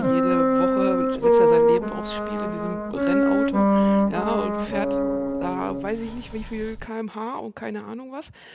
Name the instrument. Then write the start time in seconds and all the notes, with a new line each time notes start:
bassoon
0.00 C4
1.21 A#3
1.79 G#3
2.93 C#4
3.52 G3
4.10 G#3
4.67 C#3